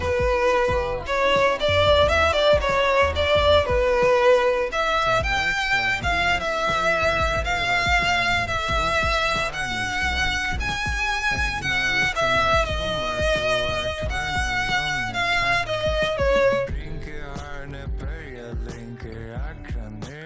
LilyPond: \new Staff \with { instrumentName = "violin" } { \time 4/4 \tempo 4 = 115 b'2 cis''4 d''4 | e''8 d''8 cis''4 d''4 b'4~ | b'4 e''4 g''4. f''8~ | f''16 e''2 f''4.~ f''16~ |
f''16 e''2 fis''4.~ fis''16~ | fis''16 gis''2 fis''4 e''8.~ | e''16 dis''2~ dis''8. fis''4~ | fis''4 f''4 dis''4 cis''4 | }